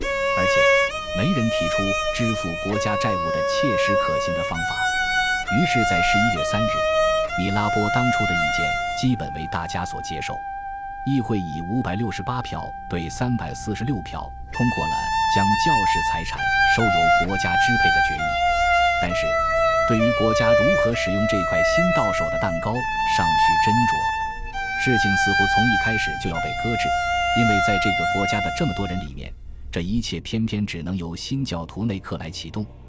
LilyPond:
\new Staff \with { instrumentName = "violin" } { \time 4/4 \tempo 4 = 66 cis''4 dis''2 cis''4~ | cis''4 fis''4 f''4 dis''4 | f''2 g''2~ | g''1 |
a''2 g''8 f''8 g''4 | f''4 e''4 d''4 e''4~ | e''4 a''2 g''4~ | g''4 f''2. | }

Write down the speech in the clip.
而且没人提出支付国家债务的切实可行的方法。于是，在十一月三日，米拉波当初的意见基本为大家所接受。议会以五百六十八票对三百四十六票通过了将教士财产收由国家支配的决议。但是，对于国家如何使用这块新到手的蛋糕，尚需斟酌。事情似乎从一开始就要被搁置，因为在这个国家的这么多人里面，这一切偏偏只能由新教徒内克来启动，